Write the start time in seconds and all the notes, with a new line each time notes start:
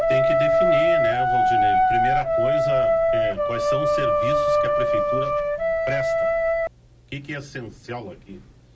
0.00 E5
1.12 F#5
2.23 E5
3.35 D5
5.58 E5